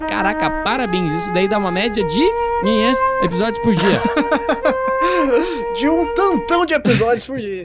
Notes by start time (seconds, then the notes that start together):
0.00 D#4
0.66 G#4
1.98 A#4
2.63 C5
3.30 A#4
4.62 C5
5.30 A#4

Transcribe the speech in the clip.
Caraca, parabéns. Isso daí dá uma média de episódios por dia. De um tantão de episódios por dia.